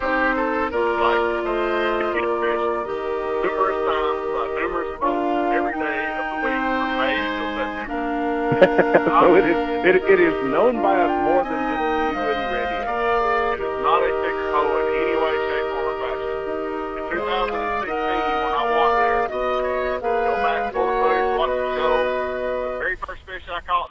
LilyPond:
<<
  \new Staff \with { instrumentName = "flute" } { \time 4/4 \tempo 4 = 84 c''4 d''4 dis''4 d''4 | dis''2. f''4 | g''2 gis''4 f''4~ | f''2 dis''4 f''8 g''8 |
gis''8 g''8 f''2 dis''4~ | dis''1~ | dis''8 f''8 fis''4 f''4 dis''4 | f''4 fis''4 dis''2 | }
  \new Staff \with { instrumentName = "oboe" } { \time 4/4 g'8 a'8 ais'4 c''4 ais'4~ | ais'1~ | ais'4 c''2 ais'4~ | ais'1 |
dis''2 d''4 ais'4~ | ais'1 | c''8 d''8 dis''4 d''4 dis''8 cis''8 | b'4 cis''4 b'2 | }
  \new Staff \with { instrumentName = "clarinet" } { \time 4/4 dis'4 f'2. | g'2. f'4 | dis'2. d'4~ | d'2 g'4 f'4 |
dis'4 c''4 ais'8 gis'8 g'4~ | g'1 | gis'4 ais'4. gis'8 fis'4 | gis'4 fis'2. | }
  \new Staff \with { instrumentName = "bassoon" } { \time 4/4 c'4 ais4 a4 ais4 | dis2. d'4 | dis'4 c'4 gis4 ais4~ | ais2 dis'4 d'4 |
c'8 ais8 gis4 ais4 dis4~ | dis2. dis'4 | gis4 dis'4 ais4 b4 | ais8 gis8 ais4 b2 | }
>>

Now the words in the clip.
hole. Like it gets fished numerous times by numerous boats every day of the week from May till September. so it is it, it is known by us more than just you and Randy Haynes. It is not a secret hole in any way, shape, form, or fashion. In 2016, when I won there, go back, pull the footage, watch the show. The very first fish I caught